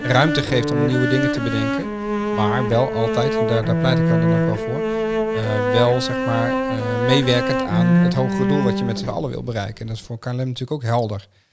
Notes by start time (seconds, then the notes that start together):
0.00 D4
0.49 D3
0.91 D4
1.36 C#4
1.81 G#3
2.73 A3
3.64 E3
4.55 A3
5.43 B3
5.91 C4
6.79 B3
7.23 C4
7.70 F3
8.13 G3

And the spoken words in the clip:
ruimte geeft om nieuwe dingen te bedenken. Maar wel altijd, en daar, daar pleit ik dan ook wel voor, eh, wel zeg maar eh, meewerkend aan het hogere doel wat je met z'n allen wil bereiken. En dat is voor KLM natuurlijk ook helder.